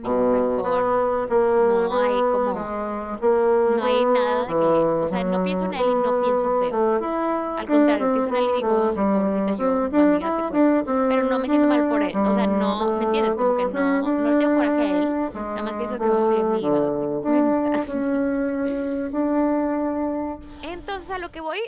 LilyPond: \new Staff \with { instrumentName = "bassoon" } { \time 4/4 \tempo 4 = 94 b,4 b4 ais4 b4 | gis4 ais4 b4 e4 | fis4 b4. a8 e'4 | d'8 c'8 b8 a8 g4 c'8 d'8 |
e'8 d'8 c'4 d'4 g4 | a4 b8 cis'8 d'2 | gis4 a4 d4 d'4 | cis'2 d'2 | }